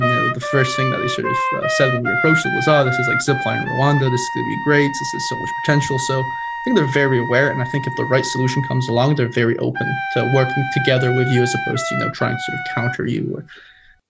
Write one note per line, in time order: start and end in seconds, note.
0.00 0.38 D#5
0.41 1.23 D5
1.23 1.61 C5
1.61 2.01 D#5
2.04 2.43 F5
2.43 2.84 G5
2.84 3.25 F5
3.26 3.65 G5
3.65 4.03 A5
4.03 9.71 A#5
9.74 10.95 G5
10.95 11.34 F#5
11.34 11.74 G5
11.74 12.15 E5
12.18 13.00 F#5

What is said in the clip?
And you know, the first thing that they sort of uh, said when we approached it was, oh, this is like zipline Rwanda. This is going to be great. This is so much potential. So I think they're very aware. And I think if the right solution comes along, they're very open to working together with you as opposed to, you know, trying to sort of counter you or